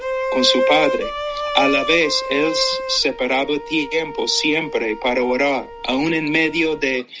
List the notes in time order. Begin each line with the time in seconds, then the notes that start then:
0.00 C5
1.00 D5
2.01 C5
3.00 A#4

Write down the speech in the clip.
con su Padre. A la vez, Él separaba tiempo siempre para orar, aún en medio de,